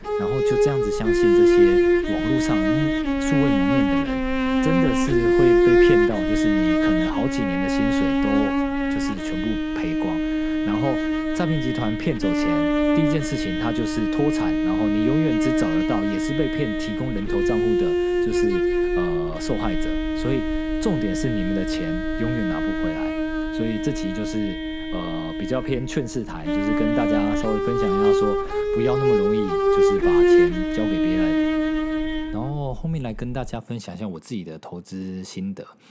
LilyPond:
\new Staff \with { instrumentName = "viola" } { \time 4/4 \tempo 4 = 59 gis'4 f'4 dis'4 cis'4 | c'4 f'4 dis'4 cis'4~ | cis'4 dis'2. | d'4 dis'2.~ |
dis'4 f'2 dis'4~ | dis'1~ | dis'2 d'4 g'4 | gis'4 g'8 f'8 dis'2 | }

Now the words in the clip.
然后就这样子相信这些网络上素未谋面的人，真的是会被骗到，就是你可能好几年的薪水都就是全部赔光，然后诈骗集团骗走钱。第一件事情，他就是脱产，然后你永远只找得到也是被骗提供人头账户的，就是呃受害者。所以重点是你们的钱永远拿不回来。所以这集就是呃比较偏劝世台，就是跟大家稍微分享一下，说不要那么容易就是把钱交给别人。然后后面来跟大家分享一下我自己的投资心得，